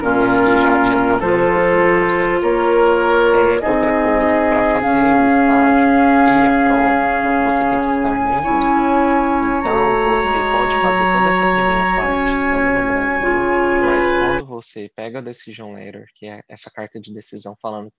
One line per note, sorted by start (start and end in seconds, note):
0.00 1.21 A#2
0.00 1.21 C#4
0.00 1.19 F4
0.00 1.20 A#4
1.19 2.41 F3
1.19 3.60 F4
1.19 2.39 A4
1.19 2.41 C5
2.41 3.62 A#3
2.41 3.61 A#4
2.41 3.60 C#5
3.60 4.84 C4
3.60 4.80 D#4
3.60 8.41 G#4
3.60 4.80 D#5
4.80 8.40 C#4
4.80 7.22 C#4
4.80 7.81 F5
7.22 8.42 C#3
7.81 9.61 G#5
8.43 9.63 C#4
8.43 9.63 E4
8.43 13.81 C#5
9.61 10.23 A3
9.61 13.22 F#4
9.61 12.00 A#5
10.23 10.81 G#3
10.81 12.01 F#3
12.00 13.20 C#4
12.00 14.39 G#5
13.20 14.39 C#3
13.20 14.40 F4
13.81 14.40 B4